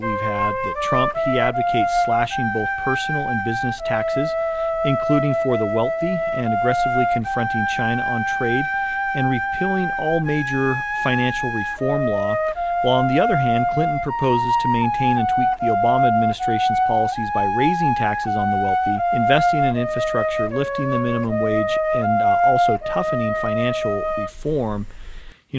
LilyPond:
\new Staff \with { instrumentName = "flute" } { \time 4/4 \tempo 4 = 79 c''4 d''8 e''8 f''4 g''4~ | g''4 e''2.~ | e''8 f''4 g''2~ g''8~ | g''4. gis''2 dis''8~ |
dis''8 f''2 ais''4 gis''8 | fis''8 f''4 fis''4 gis''4. | fis''4 f''4 dis''4 cis''4 | dis''4 f''4 dis''2 | }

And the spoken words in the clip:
we've had that Trump he advocates slashing both personal and business taxes, including for the wealthy, and aggressively confronting China on trade and repealing all major financial reform law. While on the other hand, Clinton proposes to maintain and tweak the Obama administration's policies by raising taxes on the wealthy, investing in infrastructure, lifting the minimum wage, and uh, also toughening financial reform. You